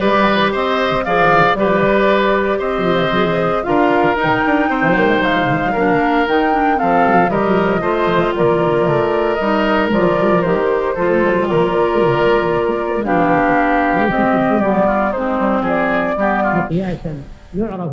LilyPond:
<<
  \new Staff \with { instrumentName = "flute" } { \time 4/4 \tempo 4 = 115 d''4 dis''4 f''4 d''4~ | d''4 dis''2 f''4 | g''2 f''2 | g''4 f''4 dis''2 |
d''2 dis''4 d''4 | c''2 d''2~ | d''4 f''2 dis''4 | d''4 c''4 d''2 | }
  \new Staff \with { instrumentName = "oboe" } { \time 4/4 b'4 c''4 d''4 b'4~ | b'4 c''2 ais'4~ | ais'4 c''2 ais'4~ | ais'4 a'4 ais'4 c''4 |
ais'1~ | ais'4 a'4 ais'2~ | ais'4 g'2.~ | g'8 f'8 dis'4 gis'4 g'8 f'8 | }
  \new Staff \with { instrumentName = "clarinet" } { \time 4/4 g'2 gis'4 g'4~ | g'2 gis'4 f'4 | dis'2. d'4 | dis'8 d'8 c'4 g'4 f'4~ |
f'2 dis'4 f'4 | g'4 f'2.~ | f'4 d'2 c'4 | b4 c'2 b4 | }
  \new Staff \with { instrumentName = "bassoon" } { \time 4/4 g4 c'4 f4 g4~ | g4 c'2 d'4 | dis'8 d'8 c'8 ais8 gis4 ais4 | dis4 f4 g4 a4 |
ais4 a4 g4 f4 | dis4 f4 ais2~ | ais4 b2 c'4 | g4 gis8 g8 f4 g4 | }
>>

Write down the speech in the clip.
يضع الرسالة إلا في من يستحقها ولا يضع الهداية إلا في من هو أهل لها. أما الدنيا فإن الله يعطيها من يحب ومن لا يحب وليست الدنيا مقياسا يعرف